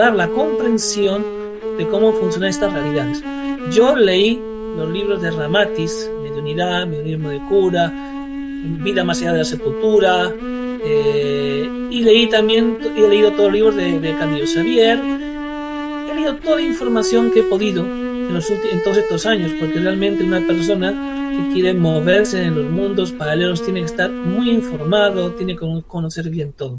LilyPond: \new Staff \with { instrumentName = "viola" } { \time 4/4 \tempo 4 = 75 a4 gis4 a4 d'4 | cis'8 b8 a2.~ | a4 cis'2 b4 | a4 b8 a8 b4 a4 |
d'4 cis'8 d'8 e'8 cis'8 d'4~ | d'8 e'8 fis'4 b4 a'4 | dis'4 e'4 cis'4 b4~ | b4 ais4 b4 ais4 | }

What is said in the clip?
a dar la comprensión de cómo funcionan estas realidades. Yo leí los libros de Ramatis, Mediunidad, Mediunismo de Cura, Vida más allá de la sepultura, eh, y leí también, he leído todos los libros de, de Candido Xavier, he leído toda la información que he podido en, los en todos estos años, porque realmente una persona que quiere moverse en los mundos paralelos tiene que estar muy informado, tiene que conocer bien todo.